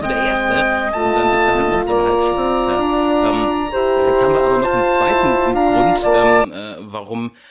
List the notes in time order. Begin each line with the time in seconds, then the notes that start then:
0.00 G#3 C4 D#5 G5
0.92 A3 F4 A5
1.86 A#3 D5 A#5
2.36 C4
2.77 D4
3.72 E4 G4 C5
4.62 F4 A5
5.07 E4
5.53 D4 F5 A#5
6.01 A#3 D5 A5